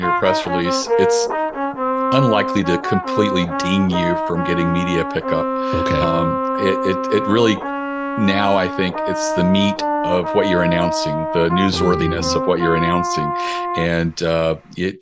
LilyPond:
\new Staff \with { instrumentName = "trombone" } { \time 4/4 \tempo 4 = 138 f'8 dis'8 cis'8 c'8 ais4 dis'8 cis'8 | c'2 cis'8 fis'8 c'4 | cis'4 dis'4 cis'2 | c'1~ |
c'4. cis'2~ cis'8~ | cis'8 dis'2 d'4 dis'8~ | dis'2~ dis'8 f'8 g'4 | c'4 f'2. | }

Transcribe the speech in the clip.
your press release, it's unlikely to completely ding you from getting media pickup. Okay. Um, it, it it really now I think it's the meat of what you're announcing, the newsworthiness mm. of what you're announcing. And uh, it